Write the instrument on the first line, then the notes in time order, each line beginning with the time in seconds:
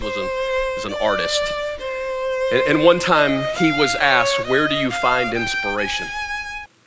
violin
0.01 C5
0.88 D5
1.79 C5
3.13 D#5
3.55 F5
3.99 C#5
4.44 D#5
4.89 F5
5.34 G5
5.77 G#5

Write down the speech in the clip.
was an, is an artist. And, and one time he was asked, Where do you find inspiration?